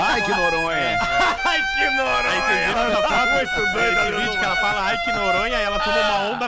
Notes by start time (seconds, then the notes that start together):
0.00 G#5
0.71 F5
1.36 G5
2.04 G#5
2.75 D#5
3.09 F5
3.45 F#5
3.76 F5
4.12 F#5
4.83 F5
5.49 D#5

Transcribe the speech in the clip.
Ai, que. Noronha. É. Ai, que Noronha! Aí vocês viram essa foto? Muito doida, Esse vídeo que ela fala, ai que Noronha, aí ela toma uma onda